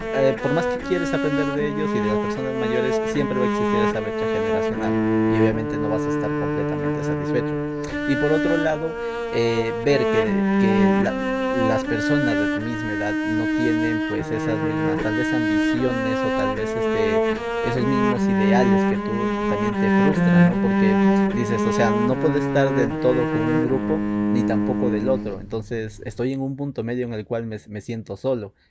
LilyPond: \new Staff \with { instrumentName = "cello" } { \time 4/4 \tempo 4 = 76 a8 b8 cis'4 gis4 a4 | gis4 a4 a,4 d4~ | d2 d'4 ais4~ | ais8 a8 g4 c'4 d'4 |
dis'2 dis4 dis'4 | c'4 a4 ais8 gis8 g4 | gis4 g8 f8 g4 gis4 | cis4 dis4 gis,2 | }